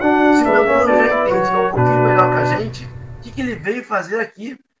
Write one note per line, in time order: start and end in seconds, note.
0.00 0.44 D4
0.00 0.65 D4
0.00 0.44 F#4
0.00 0.43 F#5
0.44 0.66 G#3
0.44 0.66 B4
0.44 0.86 E5
0.65 0.85 A#3
0.65 0.85 C#4
0.65 0.88 C#5
0.85 1.28 B3
0.85 1.07 D4
0.85 1.09 F#4
0.85 1.29 D5
1.09 1.29 E4
1.09 1.52 B4
1.29 1.75 F#3
1.29 1.73 F#4
1.29 1.75 C#5
1.54 1.73 A#4
1.73 2.63 B2
1.73 2.62 D4
1.73 2.60 F#4
1.73 2.64 B4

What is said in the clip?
Se o mentor já entende que é um pouquinho melhor que a gente, o que, que ele veio fazer aqui?